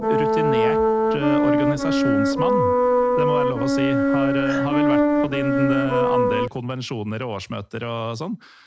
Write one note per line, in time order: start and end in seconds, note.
0.00 1.18 A3
1.18 1.76 D4
1.76 2.35 C#4
2.35 3.53 B3
3.53 4.69 C#4
4.69 5.28 D4
5.30 5.88 C#4
5.88 6.47 B3